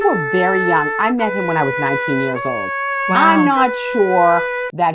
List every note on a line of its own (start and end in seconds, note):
0.00 1.16 A4
1.19 2.34 B4
2.34 3.52 C#5
3.56 4.70 B4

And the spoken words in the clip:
were very young. I met him when I was 19 years old. Wow. I'm not sure that